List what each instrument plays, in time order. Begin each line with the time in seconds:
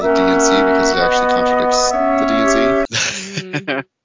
0.00 bassoon A#3, clarinet C#4, oboe F#4, flute E5
0.95 clarinet B3, bassoon B3, flute D#5
1.90 bassoon C#4, oboe C#5, flute E5
2.41 clarinet G4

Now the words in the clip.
the D&C because it actually contradicts the D&C. Mhm.